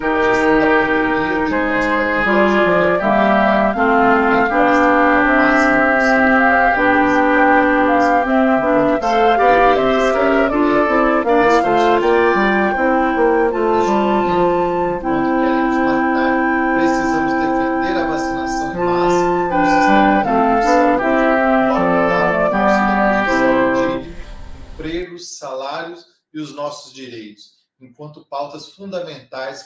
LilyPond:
<<
  \new Staff \with { instrumentName = "flute" } { \time 4/4 \tempo 4 = 80 ais'2 c''4 d''4 | e''4 f''2 e''4~ | e''8 f''8 g''4. f''8 e''4 | f''4 e''4 d''4 f''4 |
g''2 a''2 | g''1~ | g''4 a''4 g''4 f''4 | e''4 d''2 c''4 | }
  \new Staff \with { instrumentName = "oboe" } { \time 4/4 g'2 gis'2 | g'4 f'4 g'2~ | g'1 | c''8 d''8 c''8 ais'8 a'4 d''8 c''8 |
d''4 c''2.~ | c''1~ | c''2 b'4 a'4 | g'4 a'4 g'2 | }
  \new Staff \with { instrumentName = "clarinet" } { \time 4/4 dis'2. f'4 | ais4 c'4 d'2 | c'4 d'2 c'8 d'8 | a'8 g'4. f'8 e'8 d'16 e'16 f'8~ |
f'4 e'4 f'2 | e'1~ | e'4 f'4 d'4 c'8 d'8 | e'8 c'4 b16 a16 b4 e'4 | }
  \new Staff \with { instrumentName = "bassoon" } { \time 4/4 dis2 gis4 g8 f8 | g4 a4 b4 c'4~ | c'4 b2 c'8 b8 | a8 b8 c'8 cis'8 d'8 c'8 ais8 a8 |
ais8 g8 c'8 ais8 a8 g8 f4 | c'1~ | c'4 f4. g8 a8 b8 | c'4 f4 g4 c4 | }
>>